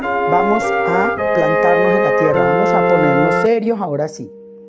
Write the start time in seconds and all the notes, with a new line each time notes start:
0.00 C#4 F4 G#4 F5
0.60 G4 A#4
1.16 G#3 G#4 C5 D#5
2.32 F3 A4 F5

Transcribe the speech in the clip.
Vamos a plantarnos en la tierra, vamos a ponernos serios ahora sí.